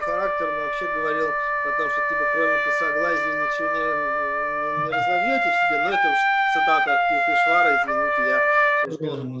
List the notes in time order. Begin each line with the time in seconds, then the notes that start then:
0.00 D5
4.91 F5
5.91 G5
6.87 F5
7.87 D5